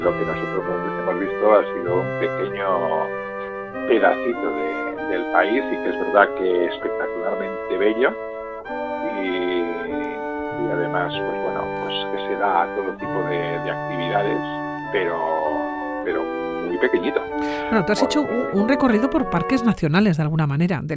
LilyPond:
<<
  \new Staff \with { instrumentName = "trumpet" } { \time 4/4 \tempo 4 = 97 e''4 d''2 e''4 | d''2 dis''4 f''4 | g''4 gis''4 e''2~ | e''2 g''2 |
fis''2 g''2~ | g''4 a''2.~ | a''2 g''4 a''8 g''8 | fis''4 e''4 d''4 cis''4 | }
  \new Staff \with { instrumentName = "horn" } { \time 4/4 c''2 b'4 c''4 | b'2 c''4 ais'4~ | ais'4 gis'2 cis''4~ | cis''2 d''4 a'4~ |
a'2 b'2~ | b'4 d''2. | e''4 d''8 c''8 b'4 a'4~ | a'4 b'8 cis''8 fis'8 gis'8 ais'4 | }
  \new Staff \with { instrumentName = "trombone" } { \time 4/4 g'4 a'4 g'2~ | g'2. f'4 | dis'2 cis'8 dis'8 e'4~ | e'2 d'4 e'4 |
d'1~ | d'4 fis'2. | e'4 fis'4 g'4 e'4 | d'4. cis'8 d'8 e'8 fis'4 | }
  \new Staff \with { instrumentName = "tuba" } { \time 4/4 e4 f4 g4 c4 | g2 c'4 d'4 | dis'4 c'4 cis'4 a4~ | a2 b4 cis'4 |
d'4 d4 g2~ | g4 d2 d'4 | cis'4 d'4 e'4 cis'4 | d'4 gis8 ais8 b4 fis4 | }
>>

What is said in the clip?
lo que nosotros hemos visto ha sido un pequeño pedacito del país y que es verdad que espectacularmente bello y, además, pues bueno, pues que se da a todo tipo de, de actividades, pero pero muy pequeñito. Bueno, tú has hecho un, recorrido por parques nacionales de alguna manera, de